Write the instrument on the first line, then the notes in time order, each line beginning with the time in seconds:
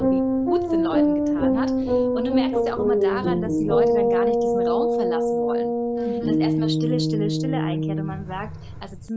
tuba
0.00 C4
0.46 F4
0.67 E4
0.92 D4
1.40 C4
1.86 B3
2.29 C4
2.52 A#3
2.77 G#3
2.97 G3
3.23 F3
3.44 D#3
3.68 A#3
6.22 D#3